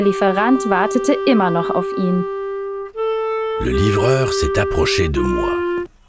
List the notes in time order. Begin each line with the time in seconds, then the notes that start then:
0.00 G4
2.94 A4
3.69 G4
5.12 F4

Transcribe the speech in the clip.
Lieferant wartete immer noch auf ihn. Le livreur s'est approché de moi.